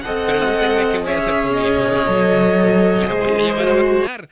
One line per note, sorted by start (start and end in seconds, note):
0.00 1.06 C4
0.00 1.04 A4
0.00 1.06 D#5
0.00 1.02 F#5
1.04 2.07 C#4
1.04 2.05 G#4
1.04 3.07 C#5
1.04 1.53 E5
1.53 4.07 D#5
2.06 3.09 F#3
2.06 3.06 A4
3.06 4.07 G#3
3.06 3.57 G#4
3.06 4.07 C5
3.58 4.07 F#4